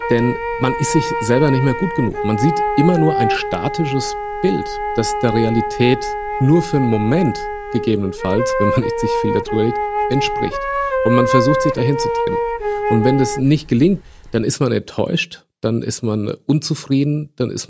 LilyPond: \new Staff \with { instrumentName = "flute" } { \time 4/4 \tempo 4 = 143 ais'1~ | ais'4 gis'2 g'4 | gis'1~ | gis'1~ |
gis'2.~ gis'8 ais'8 | c''4 ais'4. gis'4.~ | gis'4 cis''4 c''2 | ais'2 gis'2 | }